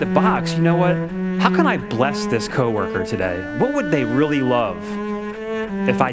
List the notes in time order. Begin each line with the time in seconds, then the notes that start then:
0.00 F#3
0.37 E3
1.08 F#3
1.78 G#3
2.51 A3
3.21 D4
4.63 G#3
5.34 A3
5.68 G3